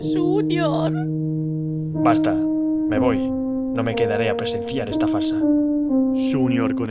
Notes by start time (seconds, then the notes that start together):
0.00 D#3
1.94 D#4
2.94 C4
3.91 A#3
4.90 D#4
5.40 D4
5.88 C4